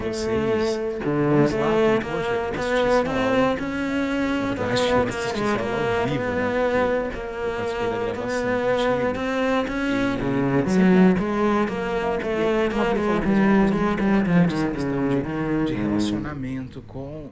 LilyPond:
\new Staff \with { instrumentName = "cello" } { \time 4/4 \tempo 4 = 118 a2 d4 a4 | ais4 b4 c'4 cis'4~ | cis'4 b4 ais8 gis8 ais4 | b2 ais2 |
b2 c'4 cis'4 | cis4 fis4 gis4 ais4 | a4 ais8 gis8 g4 gis8 g8 | f8 dis8 cis4 dis4 gis,4 | }